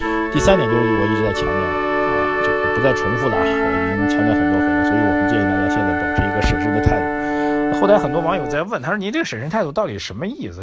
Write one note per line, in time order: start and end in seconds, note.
0.00 1.33 A3
0.00 0.30 E4
0.00 8.57 A4
0.00 1.32 C#5
0.31 0.64 F#4
0.64 1.30 E4
1.31 3.29 D3
1.31 3.29 F#4
1.31 3.30 D5
3.29 3.95 A3
3.29 3.95 C#4
3.29 3.96 E5
3.95 6.59 D4
3.95 8.57 D4
3.95 8.57 F#5
6.60 8.57 D3